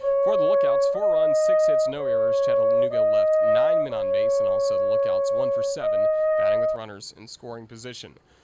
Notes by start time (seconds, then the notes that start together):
0.00 C#5
0.94 D#5
1.96 C#5
2.90 D#5
3.89 C#5
5.80 D#5